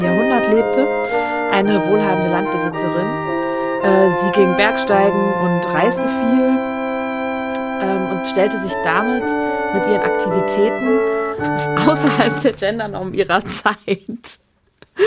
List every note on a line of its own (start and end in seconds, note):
0.00 0.57 C4
0.00 1.09 D#4
0.00 0.55 G4
0.00 0.54 D#5
0.56 1.08 G#3
0.56 1.10 C5
0.56 1.64 F5
1.08 1.62 A#3
1.08 1.65 D4
1.08 2.73 A#4
1.63 2.17 D#3
1.63 2.44 D#4
1.63 2.72 G5
2.18 2.70 D#4
2.44 2.71 F4
2.70 3.24 D#3
2.70 3.79 G4
2.70 3.26 D#5
2.70 3.81 A#5
3.26 3.81 E4
3.26 8.66 C5
3.79 4.60 F4
3.79 4.35 F4
3.79 4.33 A5
4.33 4.89 C4
4.33 4.87 G5
4.62 4.86 E4
4.86 5.96 F3
4.86 5.94 F4
4.86 5.96 A5
5.95 8.66 C4
5.95 9.19 E4
5.95 8.67 G5
8.67 9.21 C#4
8.67 9.74 A4
8.67 8.93 A5
8.93 9.20 G5
9.19 10.81 D4
9.19 9.46 D4
9.19 10.28 F#5
9.46 9.73 C#4
9.74 10.00 B3
9.74 10.81 B4
10.00 10.27 A3
10.29 10.83 G3
10.29 11.37 E5
10.81 11.37 A3
10.81 11.37 C#4
10.81 12.44 A4
11.38 12.46 D3
11.38 11.91 D4
11.38 12.46 F#5
11.91 12.45 C#4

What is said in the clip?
Jahrhundert lebte, eine wohlhabende Landbesitzerin. Äh, Sie ging Bergsteigen und reiste viel ähm, und stellte sich damit mit ihren Aktivitäten außerhalb der Gendernorm ihrer Zeit.